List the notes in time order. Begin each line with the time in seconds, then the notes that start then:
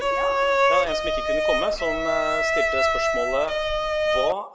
0.00 C#5
0.87 D#5
1.78 E5
3.47 D#5